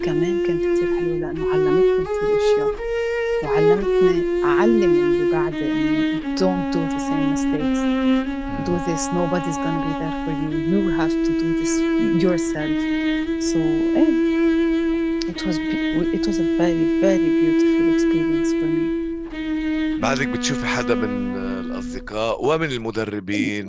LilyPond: \new Staff \with { instrumentName = "viola" } { \time 4/4 \tempo 4 = 87 f'2 fis'4 gis'4 | ais'4 gis'8 fis'8 f'2 | dis'4 cis'2 c'4 | cis'2.~ cis'16 e'8.~ |
e'2~ e'16 dis'4 e'8.~ | e'2~ e'16 dis'4 e'8.~ | e'1 | dis'4 b2. | }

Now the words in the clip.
كمان كانت كتير حلوة لأنه علمتني كتير أشياء وعلمتني أعلم اللي بعدي إنه don't do the same mistakes mm. do this nobody's gonna be there for you you have to do this yourself so eh, it was it was a very very beautiful experience for me بعدك بتشوفي حدا من الأصدقاء ومن المدربين